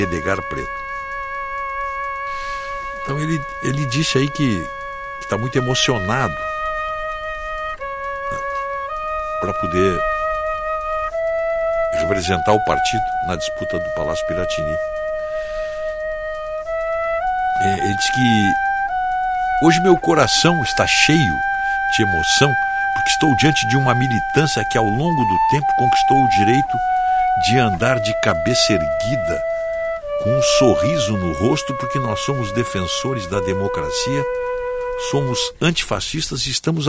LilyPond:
\new Staff \with { instrumentName = "flute" } { \time 4/4 \tempo 4 = 54 cis''1~ | cis''4 dis''2 cis''4 | dis''2 e''4 fis''4 | dis''2. e''8 fis''8 |
g''4 fis''4 g''2~ | g''2~ g''8 a''8 g''4 | fis''4 e''2 d''4 | cis''2 b'2 | }